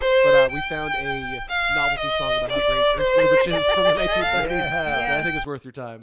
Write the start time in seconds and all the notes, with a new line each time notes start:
0.01 C5
0.48 G5
1.48 F5
1.97 D#5
2.49 D5
2.98 C5
3.50 D5
3.96 D#5
4.21 F5
4.49 G5